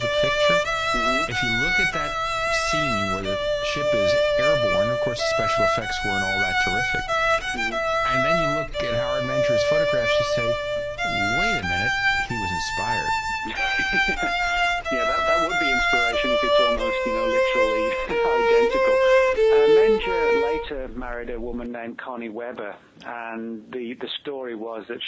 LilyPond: \new Staff \with { instrumentName = "violin" } { \time 4/4 \tempo 4 = 93 d''4 e''4 fis''4 e''4~ | e''4 d''2. | e''4 fis''2 e''8 fis''16 g''16 | e''4. d''2~ d''8~ |
d''4 f''4 g''4 a''4~ | a''4 g''4 f''4 e''4 | f''4 d''4 c''2 | ais'4 c''4 a'4 ais'4 | }